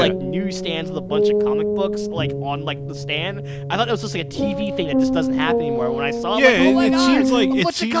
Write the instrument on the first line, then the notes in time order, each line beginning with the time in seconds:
tuba
0.00 F#3
1.09 G#3
2.16 C#3
4.37 C#4
4.90 C4
5.45 A#3
6.57 C4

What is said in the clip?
like newsstands with a bunch of comic books like on like the stand I thought it was just like a TV thing that just doesn't happen anymore when I saw it, Yeah, like, it- oh my it God, seems like- a it bunch seems- of